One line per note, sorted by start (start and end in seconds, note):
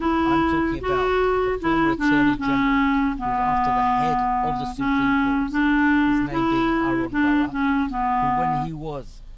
0.00 0.79 E4
0.80 1.59 F#4
1.60 1.97 E4
1.97 2.36 D4
2.37 3.16 C#4
3.18 4.75 B3
4.76 5.50 C#4
5.50 6.29 D4
6.30 7.09 E4
7.09 7.49 D4
7.49 7.89 C#4
7.89 8.68 B3